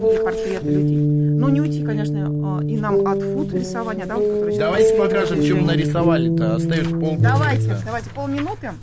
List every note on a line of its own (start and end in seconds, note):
0.00 0.61 A3
0.61 2.88 D3
2.88 3.49 G3
3.51 4.12 F#3
4.12 4.73 G#3
4.74 5.33 A3
5.33 5.94 D3
5.98 7.17 E3
7.17 7.78 A2